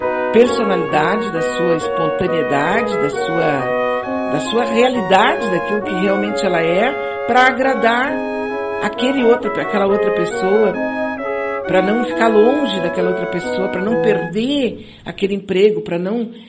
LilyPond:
<<
  \new Staff \with { instrumentName = "trumpet" } { \time 4/4 \tempo 4 = 134 b'4 cis''2 dis''4 | cis''4 dis''4. e''8 fis''4 | dis''4 gis''2 ais''8 gis''8~ | gis''4 fis''4 f''2~ |
f''4 fis''4 gis''2 | fis''4 e''4 dis''4 fis''4 | gis''4 e''4 fis''4 gis''4~ | gis''4 fis''2 gis''4 | }
  \new Staff \with { instrumentName = "horn" } { \time 4/4 fis'4. gis'8 ais'4 b'4 | cis''4 b'2 cis''4 | b'4 dis''4 cis''2~ | cis''4. c''8 cis''2~ |
cis''2 gis'2 | cis''8 dis''8 gis'8 ais'8 c''4 cis''4 | dis''4 cis''4. b'4. | cis''2 b'2 | }
  \new Staff \with { instrumentName = "trombone" } { \time 4/4 dis'4 cis'4 fis'2~ | fis'2 gis'4 fis'4~ | fis'2 f'4 fis'4 | f'4 fis'4 gis'2~ |
gis'4 cis'4 dis'4 e'4~ | e'8 dis'8 e'8 fis'8 gis'4 fis'8 e'8 | dis'4 gis'4 fis'4 e'4~ | e'2 dis'4 b4 | }
  \new Staff \with { instrumentName = "tuba" } { \time 4/4 b4 ais4 fis4 b4 | ais4 b4 ais8 gis8 ais4 | b4 c'4 cis'4 fis8 gis8 | ais4 dis'4 cis'2~ |
cis'8 b8 ais4 c'4 cis'4 | ais8 c'8 cis'4 gis4 ais4 | c'4 cis'4 dis'4 e'8 dis'8 | cis'8 b8 a4 b4 e4 | }
>>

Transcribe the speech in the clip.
personalidade, da sua espontaneidade, da sua da sua realidade, daquilo que realmente ela é, para agradar aquele outro, aquela outra pessoa para não ficar longe daquela outra pessoa, para não perder aquele emprego, para não,